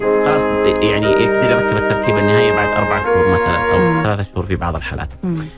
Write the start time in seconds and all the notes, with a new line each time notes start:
0.00 G#3 C4 D#4 G#4
1.01 G3 D#4 A#4
2.03 G#3 G#4 C5
3.03 A#3 F4 A#4 C#5